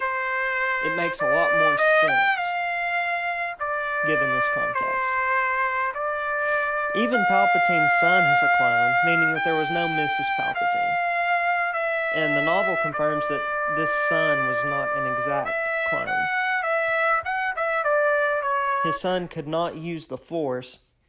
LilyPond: \new Staff \with { instrumentName = "trumpet" } { \time 4/4 \tempo 4 = 101 c''2 d''4 dis''8 g''8 | f''2 d''2 | c''2 d''2 | f''2.~ f''8. g''16~ |
g''4.~ g''16 f''2 e''16~ | e''4.~ e''16 d''2~ d''16~ | d''2 e''4 fis''4 | e''4 fis''8 e''8 d''4 cis''4 | }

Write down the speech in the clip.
It makes a lot more sense given this context. Even Palpatine's son is a clone, meaning that there was no Mrs. Palpatine. And the novel confirms that this son was not an exact clone. His son could not use the Force,